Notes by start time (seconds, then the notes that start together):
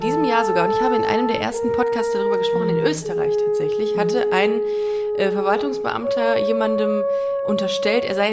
0.00 A4
1.50 A#4
3.01 G#4
6.00 C#5